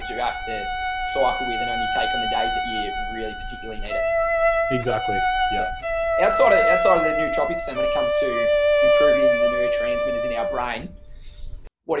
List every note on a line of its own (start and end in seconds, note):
0.00 3.87 F#5
3.89 4.85 E5
4.85 5.82 F#5
5.82 7.75 E5
7.75 10.65 D5